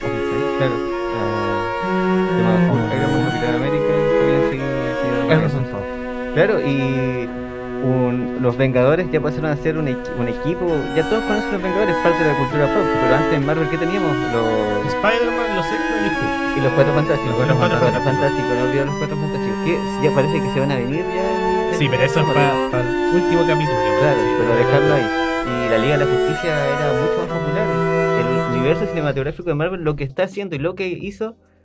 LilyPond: <<
  \new Staff \with { instrumentName = "violin" } { \time 4/4 \tempo 4 = 66 cis''2. fis''4 | b'4 cis''4 dis''2~ | dis''2.~ dis''8. fis''16~ | fis''8. gis''4 e''4 fis''4~ fis''16~ |
fis''8. gis''2 a''4~ a''16~ | a''8. b''16 ais''2 a''4 | ais''4 a''2 g''4 | fis''2 e''2 | }
  \new Staff \with { instrumentName = "violin" } { \time 4/4 gis'4 ais'2. | gis'4 fis'2.~ | fis'1~ | fis'8. b'4 a'4 fis'4 b'16~ |
b'4.~ b'16 cis''2 d''16~ | d''1~ | d''2 c''8 b'4 e''8~ | e''4 dis''4 b'2 | }
  \new Staff \with { instrumentName = "viola" } { \time 4/4 f'2 fis'4 dis'4~ | dis'8 e'8 dis'8 cis'8 b2~ | b2.~ b8. cis'16~ | cis'8. dis'4 e'4 dis'4~ dis'16~ |
dis'8. e'2. fis'16~ | fis'8. g'2~ g'16 fis'4 | g'4 f'4 fis'4 g'8 b'8 | c''8 fis'8 b'8 a'8 g'2 | }
  \new Staff \with { instrumentName = "cello" } { \time 4/4 cis'4 ais4 fis8 f8 dis4 | gis4 ais4 b2 | b,2~ b,8. b4 ais16~ | ais8. b4 cis'4 dis'4 b16~ |
b8. e'8 dis'8 cis'8 b8 a4 d'16~ | d'8. g2~ g16 a4 | ais8 c'8 d'4 dis'4 e'4 | a4 b4 e2 | }
>>